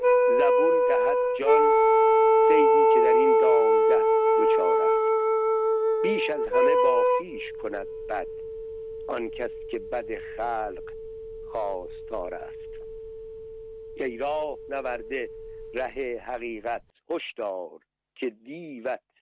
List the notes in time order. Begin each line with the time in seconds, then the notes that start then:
0.00 B4
1.43 A4
6.50 B4
7.22 A4